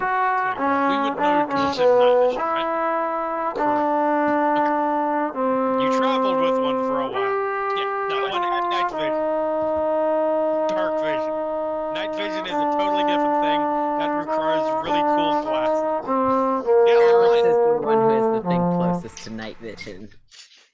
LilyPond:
\new Staff \with { instrumentName = "trombone" } { \time 4/4 \tempo 4 = 101 fis'4 cis'4 d'8 cis'8 b4 | e'2 d'2~ | d'4 c'2. | g'2 f'4 dis'4~ |
dis'1~ | dis'4 d'2. | dis'4 d'4 dis'4 c'4 | ais2 a4 f4 | }